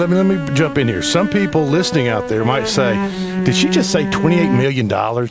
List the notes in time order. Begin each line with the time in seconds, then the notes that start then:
0.00 C#4
0.76 D4
1.53 B3
2.34 A3
2.72 G3
3.10 F#3
3.87 G3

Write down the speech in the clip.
Let me let me jump in here. Some people listening out there might say, "Did she just say twenty-eight million dollars?